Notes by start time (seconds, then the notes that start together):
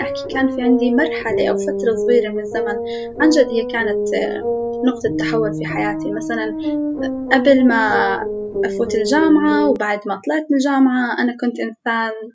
0.00 C#4
0.32 C4
0.61 A#3
1.29 G3
1.91 G#3
2.51 A#3
3.17 B3
3.79 G#3
4.41 A#3
5.05 D#3
5.69 D#4
6.63 D4
6.97 C4
7.27 B3
7.57 C4
7.90 A#3
8.19 G#3
8.53 G3
8.85 G#3
9.16 G3
9.48 G#3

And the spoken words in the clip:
أحكي كان في عندي مرحلة أو فترة صغيرة من الزمن عن جد هي كانت آه، نقطة تحول في حياتي. مثلا قبل ما أفوت الجامعة وبعد ما طلعت من الجامعة أنا كنت إنسان